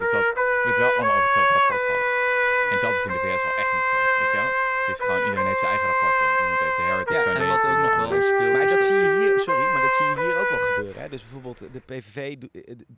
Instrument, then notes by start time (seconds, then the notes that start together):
trumpet
0.00 A#4
0.36 B4
1.01 C#5
1.70 B4
3.09 C5
5.00 B4
5.36 C5
7.06 A#4
7.39 A4
8.10 G4
9.47 C5
10.16 B4